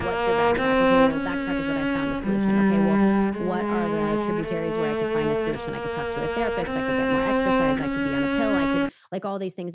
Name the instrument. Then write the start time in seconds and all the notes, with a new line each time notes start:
cello
0.00 A#3
0.58 C4
1.11 C#4
2.23 G3
3.33 G#3
4.43 A3
5.54 A#3
6.66 C4
7.78 C#4